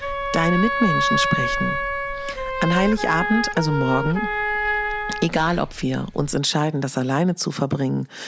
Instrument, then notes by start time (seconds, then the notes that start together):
oboe
0.00 C#5
2.35 C5
2.96 G#4
3.55 A#4
4.14 G#4